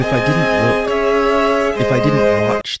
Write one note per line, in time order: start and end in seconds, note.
0.00 0.87 C4
0.00 2.61 G#4
0.00 0.86 D#5
0.00 0.87 G#5
0.86 1.74 C#4
0.86 1.72 C#5
0.86 1.76 E5
1.74 2.61 G#3
1.74 2.61 C5
1.74 2.61 D#5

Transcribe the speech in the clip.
if I didn't look, if I didn't watch